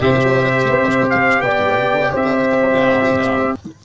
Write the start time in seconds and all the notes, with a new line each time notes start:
0.00 C3 G4 C5 E5
0.68 C4
1.09 F5
1.40 B3 D5 G5
2.12 C4 C5 E5